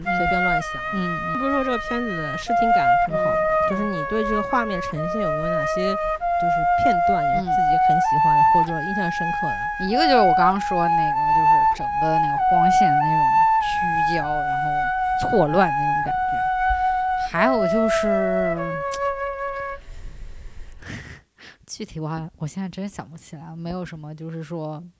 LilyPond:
\new Staff \with { instrumentName = "flute" } { \time 4/4 \tempo 4 = 97 f''4 dis''2. | f''4 dis''4 cis''2 | dis''2 f''2 | fis''4 a''4 gis''2 |
fis''4 gis''4 a''4 gis''4 | fis''4 a''4 gis''4 fis''4~ | fis''4 gis''4 fis''2 | e''2 cis''2 | }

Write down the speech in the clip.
随嗯便乱想的。嗯嗯不是说这个片子的视听感很好嗯嘛？就是你对这个画面呈现有没有哪些就是片段你嗯自己很喜欢的，或者说印象深刻的？一个就是我刚刚说那个，就是整个那个光线的那种虚焦，然后错乱的那种感觉。还有就是，具体我还我现在真想不起来，没有什么就是说